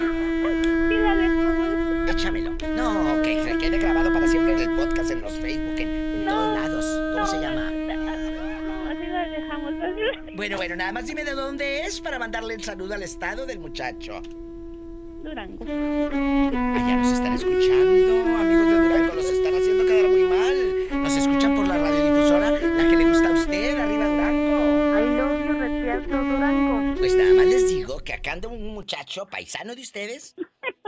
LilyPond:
\new Staff \with { instrumentName = "viola" } { \time 4/4 \tempo 4 = 69 e'2. dis'4 | e'2 dis'2~ | dis'1 | e'1~ |
e'2 d'8 cis'8 b4 | fis'4 e'4 fis'2 | cis'4 d'4 e'4 d'4~ | d'2 cis'4 fis'4 | }